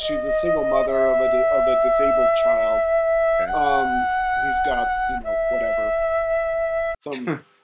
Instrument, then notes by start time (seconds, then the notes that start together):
flute
0.00 D#5
0.87 E5
3.46 F#5
5.23 E5